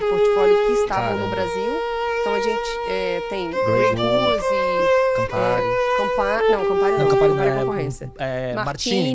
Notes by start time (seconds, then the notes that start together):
0.00 G#4
0.93 A#4
3.52 C5
3.97 D5
4.41 C5
5.29 B4
6.36 A4
6.58 G4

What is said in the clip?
portfólio que estavam Caramba. no Brasil. Então a gente é, tem Grey Grey Goose, Goose e Campari. é, Campari, não, Campari não. Campari não é é, concorrência. É, Martini,